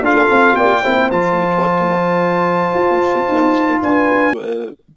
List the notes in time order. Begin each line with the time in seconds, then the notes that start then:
0.00 D4 F4 A4 F5
0.30 C4
0.55 A#3 D5 G5
0.83 C4 E4 C5
1.11 F3 F4 A5
2.74 F4
3.27 D#4
3.82 D4 B4 G#5